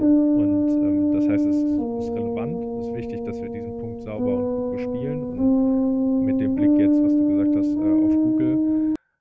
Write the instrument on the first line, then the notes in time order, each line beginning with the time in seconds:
tuba
0.00 D4
1.77 A#3
4.16 B3
5.37 C4
6.56 D4
7.76 D#4